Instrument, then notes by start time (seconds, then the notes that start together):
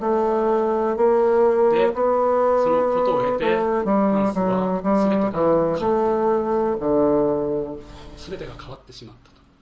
bassoon
0.00 A3
0.96 A#3
1.94 B3
3.40 A3
3.84 G3
4.34 F#3
4.83 G3
5.32 E3
5.79 A3
6.79 D3